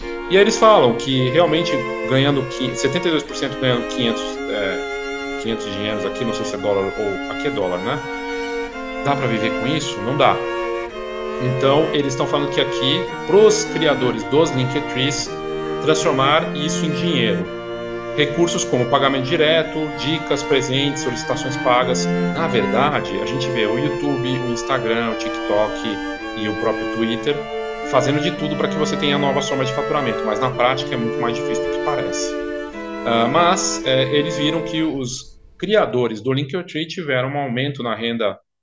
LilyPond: <<
  \new Staff \with { instrumentName = "violin" } { \time 4/4 \tempo 4 = 55 ais'4 c''4 cis''4 dis''4 | f''4 dis''4 f''4 fis''4 | f''4 cis''4 dis''4 cis''4 | fis''4 f''4 dis''2 |
d''2 f''4 g''4 | f''4 a''2 g''4~ | g''4 f''4 e''2 | d''2 e''4 c''4 | }
  \new Staff \with { instrumentName = "violin" } { \time 4/4 f'4 c''4. ais'8 gis'4~ | gis'2. ais'4 | c''4 ais'4 c''4 ais'4~ | ais'8 a'16 ais'4~ ais'16 g'4 f'4~ |
f'2 ais'2 | a'8 b'8 c''4 d''2 | cis''4 d''2 cis''4 | a'2 b'4 a'4 | }
  \new Staff \with { instrumentName = "viola" } { \time 4/4 cis'4 f'2 dis'4 | cis'4 gis4 cis'2 | c'4 f'4 fis'4 f'4 | ais8 c'8 d'4 ais4 a4 |
ais4. c'8 d'4 dis'8 d'8 | c'4 f'2 e'8 d'8 | e'4 a'4 ais'4 a'8 g'8 | f'2 e'2 | }
  \new Staff \with { instrumentName = "cello" } { \time 4/4 ais4 a4 ais4 c'4 | cis'4 c'4 cis'4 ais4 | a4 ais4 a4 ais4 | dis4 ais,4 dis4 f4 |
ais,2 ais4 dis4 | f8 g8 a4 ais2 | a4. d'8 g4 a4 | d4 d'4 gis4 a4 | }
>>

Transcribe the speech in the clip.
E aí eles falam que realmente ganhando 72% ganhando 500, é, 500 dinheiros aqui, não sei se é dólar ou aqui é dólar, né? Dá para viver com isso? Não dá. Então, eles estão falando que aqui, para os criadores dos Linktrees, transformar isso em dinheiro. Recursos como pagamento direto, dicas, presentes, solicitações pagas. Na verdade, a gente vê o YouTube, o Instagram, o TikTok e o próprio Twitter fazendo de tudo para que você tenha novas formas de faturamento, mas na prática é muito mais difícil do que parece. Uh, mas é, eles viram que os criadores do Linktree tiveram um aumento na renda